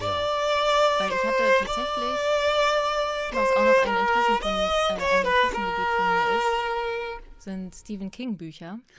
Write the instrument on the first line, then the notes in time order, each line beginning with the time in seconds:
violin
0.00 D5
1.09 C5
1.66 D5
3.33 C5
3.85 A#4
4.41 D#5
4.99 C#5
5.24 B4
5.53 A#4